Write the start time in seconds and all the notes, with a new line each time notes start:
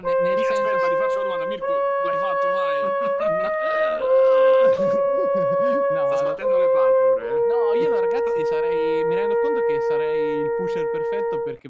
0.03 C5
1.60 C#5
3.19 D#5
4.00 C5
4.76 C#5
6.40 C5
7.21 A#4